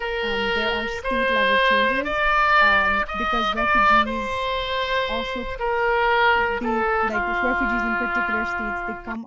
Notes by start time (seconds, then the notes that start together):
0.00 A#4
1.04 C5
2.04 D5
3.07 D#5
3.56 D5
4.05 C5
5.59 A#4
6.63 A4
7.11 F4